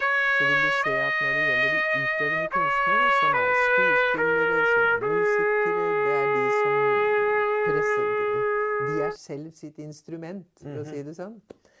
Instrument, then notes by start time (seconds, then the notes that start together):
trumpet
0.00 C#5
0.83 D#5
2.51 C#5
3.33 B4
4.17 A#4
5.01 G#4